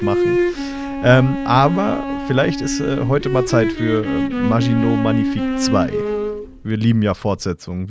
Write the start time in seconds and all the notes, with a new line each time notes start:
0.00 F4
0.55 C#4
3.20 F#4
3.49 E4
3.75 D#4
4.04 C#4
4.31 B3
4.56 C#4
5.36 C4
5.89 G#3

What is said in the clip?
machen. Ähm, aber vielleicht ist äh, heute mal Zeit für äh, Maginot Magnifique 2. Wir lieben ja Fortsetzungen,